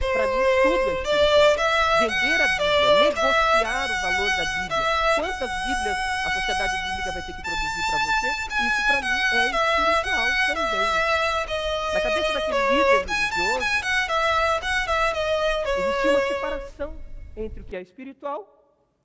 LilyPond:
\new Staff \with { instrumentName = "violin" } { \time 4/4 \tempo 4 = 115 c''2 d''4 e''4 | fis''4 d''4 e''4 fis''4~ | fis''4 e''4 fis''2~ | fis''2~ fis''16 a''4.~ a''16~ |
a''16 gis''4 fis''4 e''4 fis''8.~ | fis''16 e''4.~ e''16 dis''2 | cis''4 gis''8 a''8 gis''8 fis''8 e''4 | fis''8 e''8 dis''4 cis''2 | }